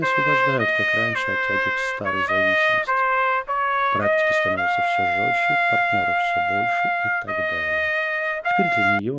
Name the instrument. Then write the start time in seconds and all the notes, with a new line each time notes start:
trumpet
0.02 C5
0.58 D#5
1.14 C5
2.04 C#5
2.27 D#5
2.87 C5
3.47 C#5
4.01 D#5
4.57 F5
7.27 D#5
8.44 F5